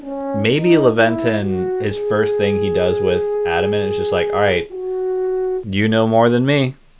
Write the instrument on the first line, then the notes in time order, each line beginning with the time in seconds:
horn
0.00 C#4
0.48 D#4
0.94 E4
1.41 F#4
1.87 G#4
4.70 F#4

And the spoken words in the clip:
Maybe Laventon, his first thing he does with Adamant is just like, all right, you know more than me.